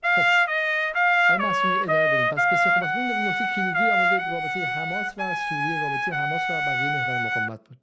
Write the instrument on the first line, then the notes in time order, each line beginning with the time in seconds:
trumpet
0.02 F5
0.47 D#5
0.94 F5
1.38 C#5
1.87 D#5
2.36 F5
2.81 F#5
3.74 F5
4.18 F#5
5.18 G#5
6.11 F#5